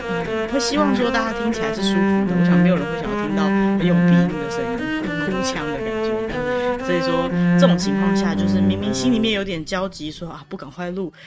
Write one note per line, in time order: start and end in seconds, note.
0.00 0.25 A#3
0.25 0.49 A3
0.49 0.74 A#3
0.75 1.00 G3
1.02 1.27 C4
1.27 1.52 A#3
1.54 1.77 A3
1.77 2.26 G3
2.26 2.76 F3
2.78 3.04 A#3
3.04 3.29 G#3
3.29 3.80 G3
3.81 4.30 F3
4.30 4.78 A#3
4.78 5.03 D#4
5.06 5.31 D4
5.31 5.56 C4
5.57 5.78 A#3
5.78 6.28 A3
6.32 6.79 B3
6.79 7.30 C4
7.30 7.80 F3
7.81 8.32 G3
8.33 8.80 G2
8.80 9.31 C3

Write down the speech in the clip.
嗯，会希望说大家听起来是舒服的。我想没有人会想要听到很有鼻音的声音，哭腔的感觉这样。嗯，所以说这种情况下，就是明明心里面有点焦急，说啊不赶快录，